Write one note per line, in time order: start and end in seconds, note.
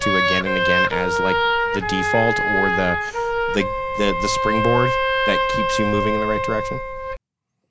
0.00 0.43 C#5
0.45 0.90 C5
0.90 1.80 A#4
1.80 3.13 G#4
3.13 3.58 A#4
3.58 7.16 C5